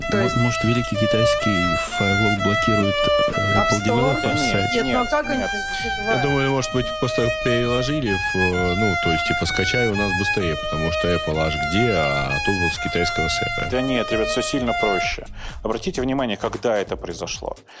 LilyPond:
\new Staff \with { instrumentName = "violin" } { \time 4/4 \tempo 4 = 127 e''2 d''4 e''4 | f''4 e''4 d''4 e''4 | f''2. g''4~ | g''2 dis''2~ |
dis''4 gis''4 f''2 | fis''4 gis''4 dis''2 | f''2 gis''4 f''4~ | f''4 dis''2 f''4 | }